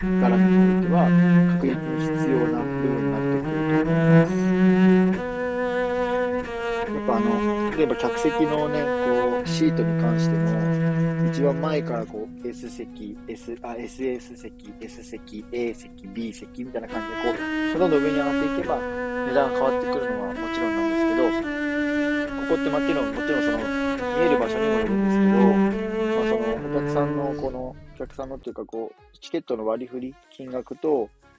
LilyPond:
\new Staff \with { instrumentName = "cello" } { \time 4/4 \tempo 4 = 70 fis4 f4 dis4 cis4 | dis8 e8 fis4 b4. ais8 | gis4 ais4 b4 e4~ | e2 b2~ |
b2.~ b8. e'16~ | e'16 dis'8 cis'4 b2 e'16~ | e'4 d'4 cis'4 d'8 cis'8 | b8 a8 g4 a4 d4 | }